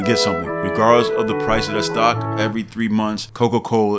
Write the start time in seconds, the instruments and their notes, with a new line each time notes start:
0.00 tuba G#3, trombone B3, horn B4, trumpet E5
0.44 tuba E3, trombone E4, horn G#4, trumpet D5
0.87 tuba A3, horn A4, trumpet C#5
1.08 trumpet B4
1.26 tuba D3, trombone F#4
1.66 tuba E3, trombone E4, horn G#4
1.93 trombone D4
2.11 tuba A2, trombone C#4, horn E4, trumpet A4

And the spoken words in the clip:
get something, regardless of the price of that stock. Every three months, Coca-Cola